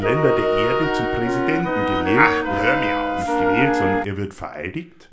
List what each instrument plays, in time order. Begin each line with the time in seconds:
0.00 bassoon D#3, clarinet F#4, oboe A#4, flute D#5
0.82 bassoon D#4, flute F#5
1.20 bassoon C#4, clarinet F4
1.62 bassoon B3, clarinet D#4, oboe D#5
2.04 bassoon A#3, oboe C#5
2.44 bassoon G#3, oboe B4, flute F5
3.24 bassoon A#3, clarinet D4, oboe A#4
3.64 oboe G#4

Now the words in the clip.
Länder der Erde zum Präsidenten gewählt. ach, hör mir auf. nicht gewählt, sondern er wird vereidigt.